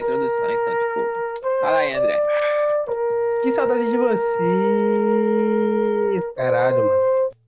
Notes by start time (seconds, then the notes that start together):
0.00 A#4
1.43 C5
1.93 D5
2.87 A#4
6.36 C5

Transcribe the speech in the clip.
introdução, então, tipo. Fala aí, André. Que saudade de vocês! Caralho, mano.